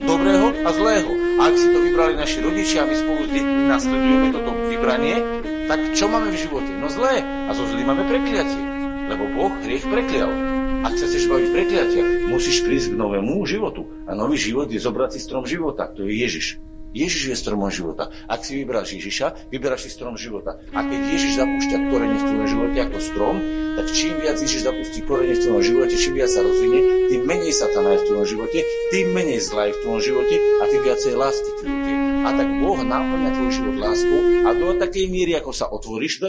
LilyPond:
\new Staff \with { instrumentName = "viola" } { \time 4/4 \tempo 4 = 55 cis'8 dis'8 f'4 dis'4 cis'8 c'8 | ais4 dis'4 cis'2~ | cis'4 c'4 f'2 | dis'1~ |
dis'2. cis'4~ | cis'4 dis'2 f'4 | fis'4 gis'4 ais'4 gis'4~ | gis'4 cis'4 c'4 f'4 | }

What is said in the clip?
Dobrého a zlého. A ak si to vybrali naši rodičia a my spolu s deťmi nasledujeme toto vybranie, tak čo máme v živote? No zlé. A zo zlý máme prekliatie. Lebo Boh hriech preklial. Ak sa chceš baviť prekliatia, musíš prísť k novému životu. A nový život je zobrať strom života. To je Ježiš. Ježiš je stromom života. Ak si vyberáš Ježiša, vyberáš si strom života. A keď Ježiš zapúšťa korene v tvojom živote ako strom, tak čím viac Ježiš zapustí korene v tvojom živote, čím viac sa rozvinie, tým menej satana je v tvojom živote, tým menej zla je v tvojom živote a tým viacej lásky v živote. A tak Boh náplňa tvoj život láskou a do takej miery, ako sa otvoríš, do